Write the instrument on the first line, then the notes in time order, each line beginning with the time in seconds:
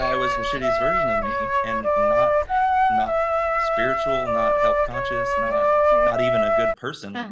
flute
0.00 C#5
0.61 E5
1.21 C#5
1.83 D5
2.46 F#5
3.06 E5
4.26 D5
4.92 C#5
5.50 D5
6.12 E5